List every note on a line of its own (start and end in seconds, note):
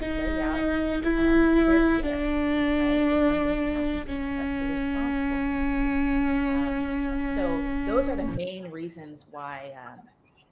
0.00 1.02 D#4
1.03 2.02 E4
2.02 4.06 D4
4.06 8.38 C#4